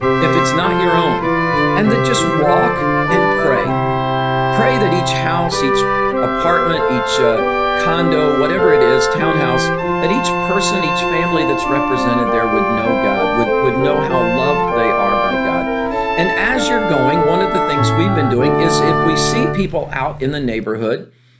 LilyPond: <<
  \new Staff \with { instrumentName = "oboe" } { \time 4/4 \tempo 4 = 98 e''4 c''4 d''4 e''4 | d''2 c''2~ | c''4 d''4 e''4 f''4 | g''4 e''4 f''4 g''4 |
a''1 | g''2. a''4 | g''2 a''4 f''4 | e''2 d''2 | }
  \new Staff \with { instrumentName = "flute" } { \time 4/4 c''4 a'4 b'4 c''4~ | c''4 b'4 g'2~ | g'4 b'4 c''2 | d''4 c''2.~ |
c''2. d''4~ | d''4 c''8 d''8 c''8 ais'8 c''8 a'8 | d''4 c''8 ais'8 a'2~ | a'4. g'8 fis'2 | }
  \new Staff \with { instrumentName = "trombone" } { \time 4/4 g'4 f'2 g'4 | a'8 f'8 d'8 e'16 f'16 e'2~ | e'4 g'2 a'4 | g'2 a'4 g'4 |
f'1~ | f'4 e'8 d'8 c'4 f'4~ | f'4 e'2 d'4~ | d'4 cis'4 a2 | }
  \new Staff \with { instrumentName = "tuba" } { \time 4/4 c4 f4 e8 d8 c8 e8 | f8 d8 g4 c2~ | c4 g4 c'8 b8 a4 | b4 c'4 a4 e4 |
f2 f'8 e'8 d'8 c'8 | ais8 g8 c'8 ais8 a8 g8 f4 | ais4 c'4 cis'4 d'4 | a4 a,4 d2 | }
>>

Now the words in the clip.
if it's not your own and that just walk and pray. Pray that each house each apartment each uh, condo whatever it is townhouse that each person each family that's represented there would know god would, would know how loved they are by god and as you're going, one of the things we've been doing is if we see people out in the neighborhood,